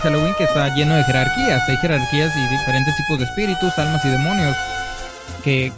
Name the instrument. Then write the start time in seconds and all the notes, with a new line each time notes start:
violin
0.00 D#5
0.65 F#5
1.91 G#5
3.20 F#5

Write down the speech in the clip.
Halloween que está lleno de jerarquías, hay jerarquías y diferentes tipos de espíritus, almas y demonios que,